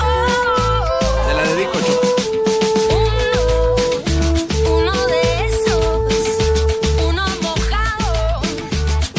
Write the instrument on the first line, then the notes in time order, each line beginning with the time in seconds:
horn
0.01 B4
0.88 C5
1.79 B4
2.22 A4
3.13 B4
4.04 E4
4.50 A4
4.92 B4
5.35 A4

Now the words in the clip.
Oh, Te la dedico, Choco.